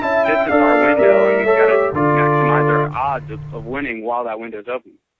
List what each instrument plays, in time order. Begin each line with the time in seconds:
0.00 tuba C#4, trombone E4, horn E5, trumpet A5
0.24 trumpet G5
0.47 tuba D4, trombone A4, horn D5, trumpet F5
0.96 tuba G3, trombone A#4, trumpet E5
1.43 tuba A3, trombone A4, horn C#5
1.69 trombone G4
1.92 tuba D3, trombone F4, horn A4, trumpet D5